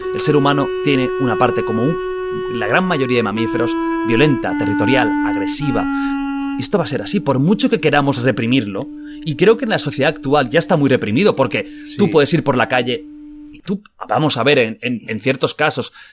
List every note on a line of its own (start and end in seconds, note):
0.00 3.32 F#4
3.34 4.45 E4
4.45 5.56 D4
5.57 6.66 C#4
6.66 13.60 D4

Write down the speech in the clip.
El ser humano tiene una parte como la gran mayoría de mamíferos, violenta, territorial, agresiva. Y esto va a ser así, por mucho que queramos reprimirlo. Y creo que en la sociedad actual ya está muy reprimido, porque tú puedes ir por la calle y tú, vamos a ver, en, en, ciertos casos,